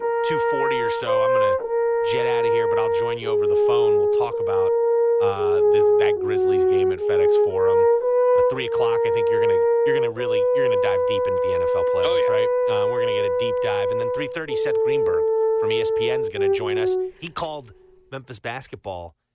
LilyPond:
\new Staff \with { instrumentName = "horn" } { \time 4/4 \tempo 4 = 112 ais'2 c''4 ais'4~ | ais'2 gis'2 | ais'2 gis'4. fis'8~ | fis'4 gis'4 ais'4 b'4 |
ais'2. b'4~ | b'1~ | b'2. a'4~ | a'2~ a'8 g'8 fis'4 | }